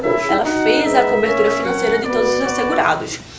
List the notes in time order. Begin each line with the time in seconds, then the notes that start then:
0.00 C#4 E4 A#4 E5
0.21 G#4
0.44 D#4 F#4 F#5
0.83 G#3 B4 E5
1.23 A#3 C#4 C#5
1.62 F#3 A#4 F#5
2.03 B3 F#4 D5
2.44 F#4 B4